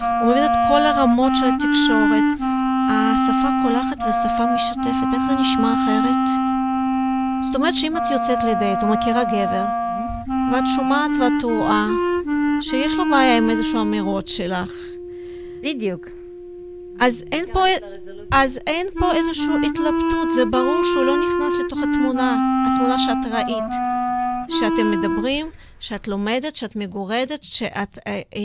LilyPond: \new Staff \with { instrumentName = "clarinet" } { \time 4/4 \tempo 4 = 76 ais4. c'8 d'4 c'4~ | c'4 ais4 c'2~ | c'2 ais2~ | ais4 c'4 d'8 dis'8 f'8 d'8 |
dis'2 f'2~ | f'1 | e'8 d'8 e'4 f'4. d'8 | c'4. b16 a16 b4 e'4 | }